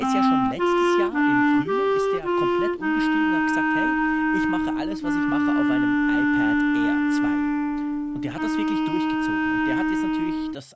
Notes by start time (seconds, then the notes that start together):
0.00 C4
0.56 F4
1.11 D4
1.65 G4
2.22 F4
2.78 D#4
5.00 D4
8.34 D#4